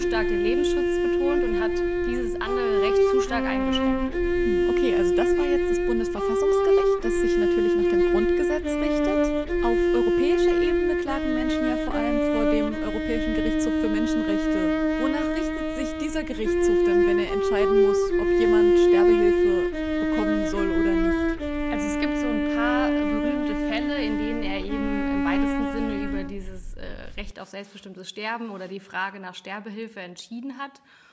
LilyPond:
\new Staff \with { instrumentName = "viola" } { \time 4/4 \tempo 4 = 73 f'2. g'4 | c'4 f'2~ f'8 g'8~ | g'8 f'2 d'4 f'8~ | f'4. dis'4 d'4 dis'8~ |
dis'1 | f'4 g'4 f'2 | dis'4 e'4 d'2~ | d'2 cis'2 | }